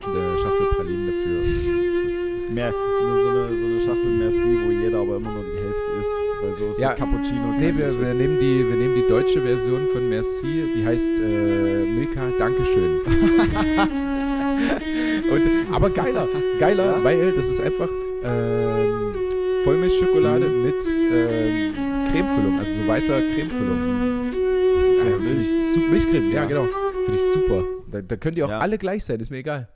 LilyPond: \new Staff \with { instrumentName = "viola" } { \time 4/4 \tempo 4 = 69 g'4 f'2 g'4 | f'2 gis'2 | cis'4 fis'2. | e'2 fis'4 e'8 dis'8 |
cis'4 dis'8 e'8 fis'2~ | fis'4 gis'4 fis'2 | e'8 dis'8 cis'4 dis'4 b4 | fis'4 e'4. fis'16 g'16 fis'4 | }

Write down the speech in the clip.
eine Schachtel Pralinen dafür. Mehr, ne, so, eine, so eine Schachtel Merci, wo jeder aber immer nur die Hälfte isst. Weil so ist Ja. wie Cappuccino. Nee, wir, wir, nehmen die, wir nehmen die deutsche Version von Merci, die heißt äh, Milka Dankeschön. Und, aber geiler, geiler, Ja? weil das ist einfach ähm, Vollmilchschokolade Mhm. mit ähm, Cremefüllung, also so weißer Cremefüllung. Mm. Das ist, So äh, finde ich Milchcreme, ja, Ja. genau. Finde ich super. Da, da können die auch Ja. alle gleich sein, ist mir egal.